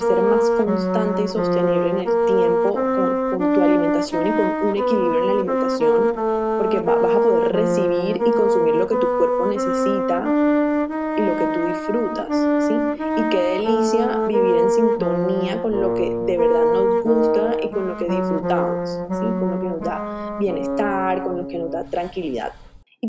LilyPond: \new Staff \with { instrumentName = "bassoon" } { \time 4/4 \tempo 4 = 88 ais4 fis4 f4 ais4 | c'4 d'4 dis'4 b4 | c'8 ais8 a4 ais4 f4 | ais4 b4 c'4 d'4 |
dis'2 d'4 dis'4 | a4 ais4 f4 ais,4 | ais4 dis4 gis8 fis8 f4 | fis4 gis4 cis2 | }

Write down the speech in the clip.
ser más constante y sostenible en el tiempo con, tu alimentación y con un equilibrio en la alimentación, porque vas a poder recibir y consumir lo que tu cuerpo necesita y lo que tú disfrutas, ¿sí? Y qué delicia vivir en sintonía con lo que de verdad nos gusta y con lo que disfrutamos, ¿sí? Con lo que nos da bienestar, con lo que nos da tranquilidad. Y